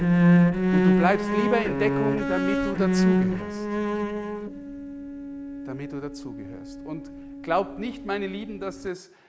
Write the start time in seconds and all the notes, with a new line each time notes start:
0.00 F3
0.53 F#3
1.09 G#3
1.68 C#3
2.18 C#4
2.76 F#3
3.37 G#3
4.46 C#4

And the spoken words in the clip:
und du bleibst lieber in Deckung, damit du dazugehörst. Damit du dazugehörst. Und glaubt nicht, meine Lieben, dass das,